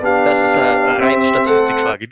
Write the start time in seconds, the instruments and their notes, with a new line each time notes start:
0.00 tuba B3, trombone D4, horn G4, trumpet F5
0.98 tuba C4, trombone C4, trumpet E5
1.45 tuba A3, horn A4, trumpet F#5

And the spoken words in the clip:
das ist eine reine Statistikfrage.